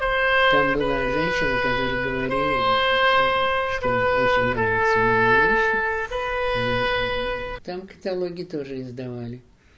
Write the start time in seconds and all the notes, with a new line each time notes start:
0.00 C5
0.79 B4
2.29 C5
3.81 B4
4.56 A4
6.10 B4